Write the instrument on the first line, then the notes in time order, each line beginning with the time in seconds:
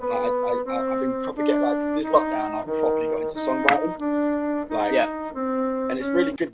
bassoon
0.00 B3
0.65 C4
1.36 D4
2.02 D#4
2.65 D#3
3.34 D#4
3.99 D4
4.69 D#4
5.34 C4
5.98 C#4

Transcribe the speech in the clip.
Like I, I, I've been proper get like this lockdown. I've properly got into songwriting. Like, Yeah. and it's really good